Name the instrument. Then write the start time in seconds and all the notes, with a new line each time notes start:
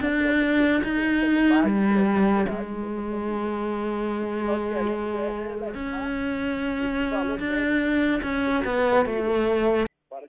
cello
0.00 D4
0.83 D#4
1.63 G3
2.48 G#3
5.74 C#4
7.39 D4
8.22 C#4
8.65 B3
9.05 A3